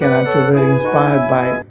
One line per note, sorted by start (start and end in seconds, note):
0.00 0.53 B3
0.00 0.25 B4
0.00 0.25 D5
0.00 0.55 F#5
0.25 0.53 A4
0.25 0.52 C#5
0.53 0.81 E4
0.53 0.81 G#4
0.53 1.09 B4
0.53 1.62 G#5
0.83 1.10 D#4
0.83 1.06 F#4
1.06 1.38 C#4
1.06 1.61 E4
1.06 1.33 E5
1.33 1.62 B3
1.33 1.61 D#5